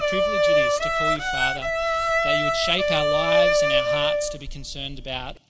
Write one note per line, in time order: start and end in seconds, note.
0.00 0.79 D5
0.79 1.18 E5
1.18 1.58 F#5
1.61 2.78 E5
2.78 4.36 D5